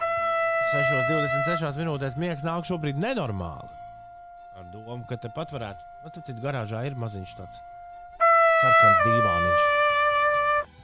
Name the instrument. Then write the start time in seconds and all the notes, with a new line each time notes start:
trumpet
0.00 E5
1.61 F5
8.19 E5
8.99 D5